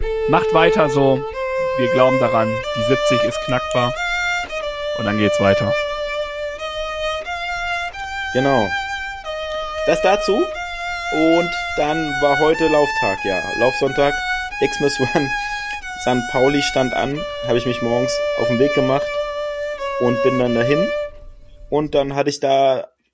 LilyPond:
\new Staff \with { instrumentName = "violin" } { \time 4/4 \tempo 4 = 91 a'2 c''2 | d''4 dis''4 f''8. dis''16 d''4~ | d''2 dis''4 f''4 | g''2 dis''2 |
f''2 fis''4 a''4 | gis''4 fis''4 gis''2 | fis''2 d''2~ | d''2 cis''4 d''4 | }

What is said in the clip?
macht weiter so. Wir glauben daran, die 70 ist knackbar. Und dann geht's weiter. Genau. Das dazu. Und dann war heute Lauftag, ja. Laufsonntag, Xmas Run. St. Pauli stand an, habe ich mich morgens auf den Weg gemacht und bin dann dahin. Und dann hatte ich da